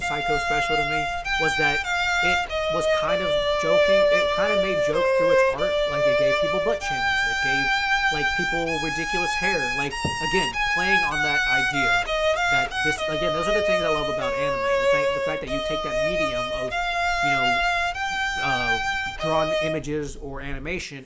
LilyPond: \new Staff \with { instrumentName = "violin" } { \time 4/4 \tempo 4 = 97 f''2 g''4 f''4 | dis''4 d''2. | c''4 d''2 g''4~ | g''2 gis''2 |
ais''4 gis''4 fis''4 f''8 dis''8 | f''8 fis''8 dis''2 cis''4~ | cis''4 dis''2 f''4~ | f''4 g''2 dis''4 | }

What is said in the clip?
Psycho special to me was that it was kind of joking. It kind of made jokes through its art, like it gave people butt chins. It gave like people ridiculous hair. Like again, playing on that idea that this again, those are the things I love about anime. The thing, the fact that you take that medium of you know uh, drawn images or animation